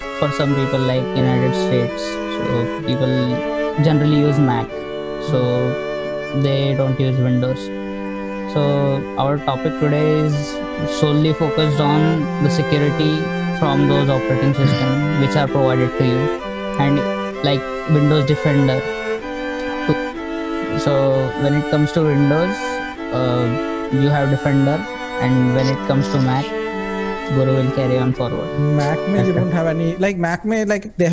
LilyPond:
<<
  \new Staff \with { instrumentName = "violin" } { \time 4/4 \tempo 4 = 64 e''4 d''2 cis''8 d''8 | e''4 d''2. | b'2 e''4 d''4 | e''8 f''8 g''2~ g''8 f''8~ |
f''8 e''4 d''4 e''4 fis''8~ | fis''8 g''4 e''4 fis''4 g''8~ | g''8 e''4 fis''2 e''8~ | e''2 d''2 | }
  \new Staff \with { instrumentName = "violin" } { \time 4/4 cis''8 b'8 a'4 b'4 a'4~ | a'8 g'8 fis'2. | g'1 | c''2~ c''8 b'8 c''8 d''8 |
b'8 g'8 a'8 b'4 c''4.~ | c''8 b'4 a'2 b'8~ | b'8 a'2 b'4. | a'4. g'8 fis'2 | }
  \new Staff \with { instrumentName = "viola" } { \time 4/4 gis'4 fis'4 e'4. d'8 | cis'4 a2 d'4~ | d'2 c'4 d'4 | a'4 g'4. f'8 e'8 d'8~ |
d'8 e'8 f'8 g'2 a'8~ | a'8 d'4 e'4 d'4.~ | d'8 e'4 d'2~ d'8~ | d'4 cis'4 a2 | }
  \new Staff \with { instrumentName = "cello" } { \time 4/4 cis'4 fis4 gis4 a4 | a,4 d2. | g2 c'4 b4 | a8 g8 f8 e8 f8 g8 a8 b8 |
g8 c'4 g4 c'4 b8 | a8 b4 cis'4 d'4 b8~ | b8 cis'4 d'8 cis'8 b8 a8 g8 | a8 g8 a4 d2 | }
>>